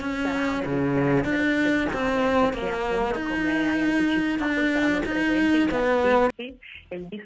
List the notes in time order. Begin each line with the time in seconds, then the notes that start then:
0.00 C#4
0.65 C#3
1.24 D4
1.92 C4
2.53 A#3
3.14 D#4
4.39 D4
5.05 D#4
5.70 B3